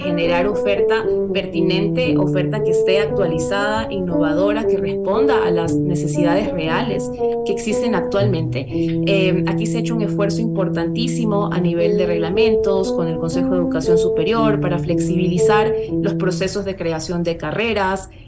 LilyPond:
\new Staff \with { instrumentName = "tuba" } { \time 4/4 \tempo 4 = 117 d'8 c'8 b8 a8 g8 fis8 e4 | d4 a4 b4 cis'4 | d'4 g4 a4 d4 | d'8 cis'8 b4 ais4 b4 |
b,4 e2.~ | e2. gis4 | a4 b4 c'4 a4 | d4 e4 a4 e4 | }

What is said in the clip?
generar oferta pertinente, oferta que esté actualizada, innovadora, que responda a las necesidades reales que existen actualmente. Eh, aquí se ha hecho un esfuerzo importantísimo a nivel de reglamentos con el Consejo de Educación Superior para flexibilizar los procesos de creación de carreras,